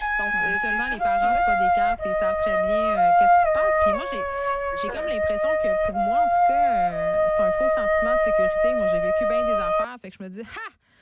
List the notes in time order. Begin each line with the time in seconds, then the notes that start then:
0.00 G#5
0.99 F5
1.98 D#5
2.96 F5
3.44 D#5
3.93 C#5
4.93 D#5
5.92 F5
6.91 D#5